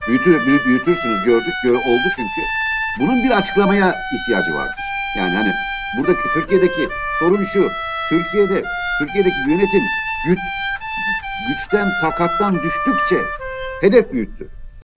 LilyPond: \new Staff \with { instrumentName = "oboe" } { \time 4/4 \tempo 4 = 139 d''2 e''4 fis''4 | g''4 a''2 g''4~ | g''4 fis''2 g''4~ | g''2 d''4 c''4 |
d''4 e''2. | f''4 g''4 a''2 | g''4 a''4 g''4 f''4 | e''4 d''2 c''4 | }